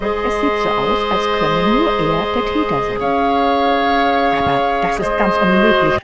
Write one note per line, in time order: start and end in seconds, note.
0.00 2.99 G#3
0.00 5.48 G#4
0.00 2.99 C5
0.00 2.98 D#5
2.99 4.99 C#4
2.99 4.99 C#5
2.99 4.99 F5
4.99 5.99 G#3
4.99 5.99 C5
4.99 5.99 D#5
5.48 5.98 F#4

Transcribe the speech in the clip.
Es sieht so aus, als könne nur er der Täter sein. Aber das ist ganz unmöglich,